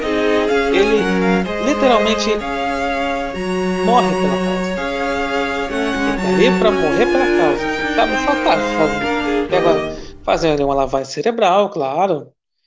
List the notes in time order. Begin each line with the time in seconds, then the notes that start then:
0.00 C4 D#4 G#4 D#5
0.48 C#4 F5
0.74 G5
0.83 G#5
0.94 F#3 A#4 F#5
1.20 F5
1.43 G#3 G#4 C5 D#5
2.38 C#4 C#5 F5
3.33 F#3 F#4 A#5
4.76 C#4 G#4 F5
5.69 A3 C#4 F#5
5.95 G#3
6.17 F#3 F#4 A5
6.63 C#4 G#5
6.89 F4
6.99 B4
7.09 D4 A#4
7.57 D#4 G5
7.81 D4
8.07 C4 C5
8.32 A#3
8.51 G#3 F5
9.00 A#3 D4 A#4
9.24 G#4
9.49 D#3 A#3 G4 D#5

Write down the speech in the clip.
ele literalmente morre pela causa. Ele está ali para morrer pela causa. Acaba, claro, pega, fazendo uma lavagem cerebral, claro.